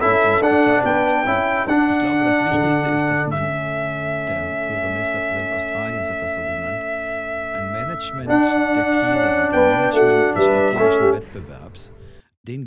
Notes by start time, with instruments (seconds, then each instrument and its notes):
0.00 tuba C#4, trombone E4, horn A4, trumpet E5
0.41 tuba D4, trombone D4, trumpet F#5
0.84 tuba B3, horn B4, trumpet G5
1.25 tuba C#4, trombone E4, horn A4
1.67 tuba D4, trombone D4, trumpet F#5
2.51 tuba D3
3.29 tuba A3, trombone C#4, trumpet E5
8.26 trombone D4, tuba D4, trumpet F#5
9.11 tuba C#4
9.52 tuba B3, horn B4, trumpet G5
9.92 tuba A3, horn F#4, trumpet F#5
10.34 tuba G3, horn B4, trumpet E5
10.76 tuba A3, trombone C#4, horn A4
11.00 horn G4